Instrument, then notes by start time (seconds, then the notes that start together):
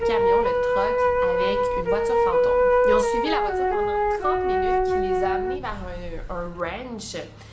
flute
0.00 A#4
0.43 B4
1.85 A#4
2.32 B4
3.02 A#4
3.25 G#4
3.48 F#4
3.71 G#4
4.20 F#4